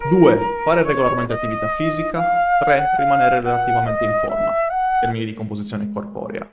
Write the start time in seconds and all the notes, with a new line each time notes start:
0.00 A#4
0.84 C#5
1.28 D#5
2.15 F5
2.77 F#5
2.98 F5
3.43 F#5
3.85 D#5
4.28 E5
4.69 F#5